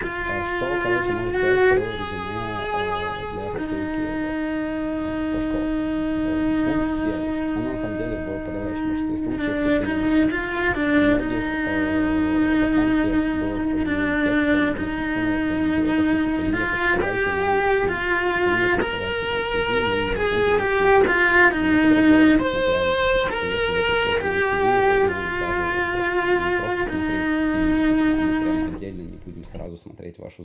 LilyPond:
\new Staff \with { instrumentName = "cello" } { \time 4/4 \tempo 4 = 67 f'4. fis'8 gis'2 | dis'1~ | dis'2~ dis'8 d'8 dis'8 f'8 | d'8 dis'2. d'8~ |
d'8 dis'2 f'8 g'4 | f'4 ais'4. gis'8 g'8 f'8 | dis'4 c''4 ais'4 g'4 | f'2 dis'2 | }